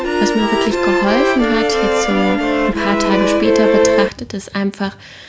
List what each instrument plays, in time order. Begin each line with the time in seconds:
0.00 cello D4, viola F4, violin A#4 A#5
0.38 cello E4, viola G4
0.70 viola F4, cello F4, violin C5 A5
1.04 cello E4, viola G4, violin G5
1.36 cello D4, viola A4, violin D5 F5
1.72 cello C4
2.06 cello B3, viola D4
2.38 cello A3, violin C5
2.72 cello G#3, viola E4, violin B4 E5
3.10 violin D5
3.41 cello A3, violin A4 C5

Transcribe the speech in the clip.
was mir wirklich geholfen hat, jetzt so ein paar Tage später betrachtet, ist einfach